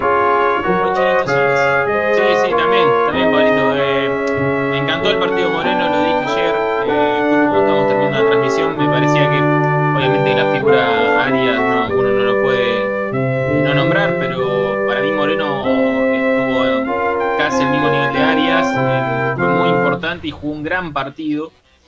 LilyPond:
<<
  \new Staff \with { instrumentName = "trumpet" } { \time 4/4 \tempo 4 = 96 cis''4. dis''8 f''4 dis''4 | cis''4 dis''4 e''2~ | e''8 fis''8 g''2 fis''4 | e''2 d''2 |
g''4 f''4 e''4 d''4~ | d''4 e''2 d''4~ | d''4 e''2 f''8 g''8 | gis''4 g''2 f''4 | }
  \new Staff \with { instrumentName = "horn" } { \time 4/4 gis'4 ais'8 c''8 cis''4 c''4 | ais'4 gis'2. | a'4 b'4 a'2 | b'4 a'8 g'8 fis'2 |
b'4 a'4 g'8 a'8 b'4~ | b'4 c''2 b'4~ | b'4 c''2 ais'4 | c''8 cis''8 ais'8 cis''8 c''8 ais'8 a'4 | }
  \new Staff \with { instrumentName = "trombone" } { \time 4/4 f'4 fis'4 gis'4. fis'8 | f'4 dis'4 cis'2~ | cis'4 d'4 e'4 d'4~ | d'4 cis'4 d'2~ |
d'4 c'8 d'8 e'8 fis'8 g'4~ | g'1~ | g'2. f'4~ | f'2 e'4 c'4 | }
  \new Staff \with { instrumentName = "tuba" } { \time 4/4 cis'4 fis4 cis4 gis4 | ais4 c'4 cis'4 cis4 | fis4 b4 cis'4 d'4 | g4 a4 d2 |
g4 a8 b8 c'4 g4~ | g4 c8 d8 e8 f8 g4~ | g4 c'2 cis'4 | c'8 ais8 c'4 c4 f4 | }
>>